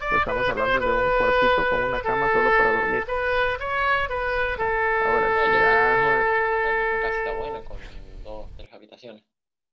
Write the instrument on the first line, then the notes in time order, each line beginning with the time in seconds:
oboe
0.00 D5
0.27 B4
0.56 C5
0.80 B4
2.04 A4
3.07 B4
3.59 C#5
4.09 B4
4.58 A4